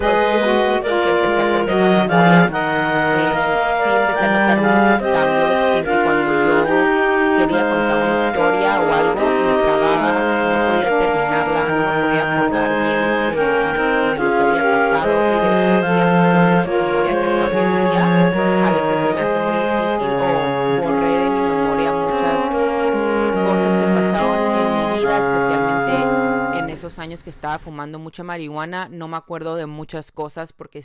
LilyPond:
<<
  \new Staff \with { instrumentName = "clarinet" } { \time 4/4 \tempo 4 = 72 dis''4 d''4 dis''8 f''8 fis''4 | f''4 g''8 f''8 dis''4 f''4 | g''4 f''2 dis''4 | f''2 g''4 gis''4 |
g''4 f''4 dis''4 f''4 | cis''2 dis''2 | f''1 | dis''2 f''2 | }
  \new Staff \with { instrumentName = "clarinet" } { \time 4/4 b'4 ais'4. d''8 dis''4~ | dis''8 d''4. c''4 ais'8 gis'8 | g'4 c''4 ais'8 gis'8 g'4 | c''4 ais'2 c''4 |
ais'4 gis'8 ais'8 c''2 | ais'8 c''8 cis''2 c''4 | cis''4 gis'2 ais'4~ | ais'4 gis'2. | }
  \new Staff \with { instrumentName = "saxophone" } { \time 4/4 gis'8 fis'8 f'4 fis'8 gis'8 ais'4~ | ais'4. gis'8 g'4 f'4 | dis'2 d'4 dis'4~ | dis'4 d'4 dis'2 |
cis'8 dis'8 f'8 g'8 gis'4 a'4 | f'4 gis'4 ais'4 gis'4~ | gis'4 cis'2.~ | cis'4 c'4 cis'4 c'4 | }
  \new Staff \with { instrumentName = "cello" } { \time 4/4 gis4 ais8 gis8 fis8 f8 dis4 | ais4 g4 c'4 d'4 | dis'4 gis4 ais4 c'8 ais8 | gis4 ais4 dis4 gis4 |
ais8 c'8 cis'4 gis8 fis8 f4 | ais8 gis8 fis8 f8 fis8 dis8 gis4 | cis4 cis'4. c'8 ais8 gis8 | fis4 gis4 cis2 | }
>>